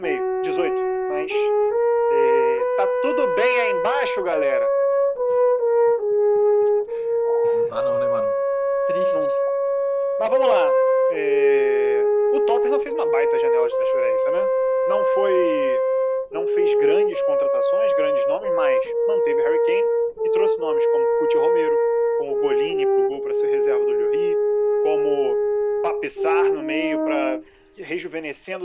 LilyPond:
\new Staff \with { instrumentName = "horn" } { \time 4/4 \tempo 4 = 70 fis'4. gis'8 ais'4 b'4~ | b'4 cis''4 b'8 ais'8 gis'4 | ais'4 cis''2. | c''4 gis'2 ais'4 |
c''2. gis'4 | cis''4. c''8 ais'4. a'8 | ais'2 gis'8 g'8 gis'4~ | gis'2~ gis'8 g'8 dis'4 | }